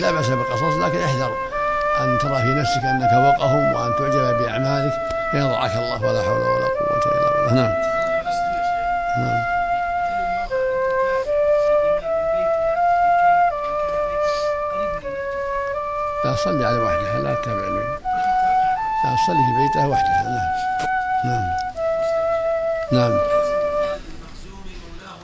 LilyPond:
\new Staff \with { instrumentName = "flute" } { \time 4/4 \tempo 4 = 80 c''2 d''4 e''8 f''16 g''16 | f''8 e''8 d''4 e''2 | c''4 d''4 e''4 f''4~ | f''2 c''4 d''4 |
e''4 f''4 d''2 | cis''4 d''2. | fis''4 a''4. g''8 fis''4~ | fis''4 e''4. d''4. | }